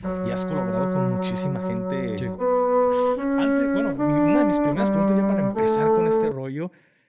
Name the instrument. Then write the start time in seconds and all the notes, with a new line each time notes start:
bassoon
0.03 F#3
2.37 B3
3.16 C#4
3.97 D4
4.75 G3
5.53 A3